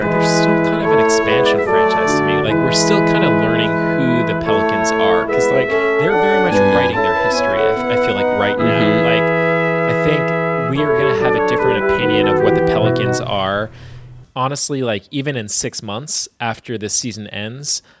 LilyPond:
<<
  \new Staff \with { instrumentName = "trumpet" } { \time 4/4 \tempo 4 = 145 b'2 cis''4. d''16 e''16 | d''2 b'2~ | b'2~ b'8. cis''4~ cis''16~ | cis''8. e''2 fis''4 gis''16~ |
gis''8. a''4 gis''8 fis''4.~ fis''16~ | fis''8. e''2.~ e''16~ | e''2 cis''4 d''8 cis''8 | b'4. a'8 g'4 fis'4 | }
  \new Staff \with { instrumentName = "horn" } { \time 4/4 e'1 | a'4 fis'4 e'2~ | e'1~ | e'4.~ e'16 a'2 b'16~ |
b'8. a'8 b'8 cis''4 b'4~ b'16~ | b'1~ | b'2 a'2~ | a'8 g'8 fis'4. e'4 dis'8 | }
  \new Staff \with { instrumentName = "trombone" } { \time 4/4 gis2 a4 b4 | a2 gis2~ | gis2~ gis8. a4~ a16~ | a8. b4 cis'4 d'4~ d'16~ |
d'8. e'2. dis'16~ | dis'8. gis'2.~ gis'16~ | gis'2 e'4 d'4~ | d'8 e'8 b2. | }
  \new Staff \with { instrumentName = "tuba" } { \time 4/4 e2 a4 gis4 | fis4 d4 e2~ | e2~ e8. a4~ a16~ | a8. gis4 a4 d'8 cis'8 b16~ |
b8. cis'4 b8 a8 b4~ b16~ | b8. e2.~ e16~ | e2 a8 g8 fis4 | g4 dis4 e4 b,4 | }
>>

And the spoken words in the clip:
They're, they're still kind of an expansion franchise to me. Like we're still kind of learning who the Pelicans are because like they're very much Mm. writing their history. I feel like right now, Mhm. like I think we are going to have a different opinion of what the Pelicans are. Honestly, like even in six months after the season ends,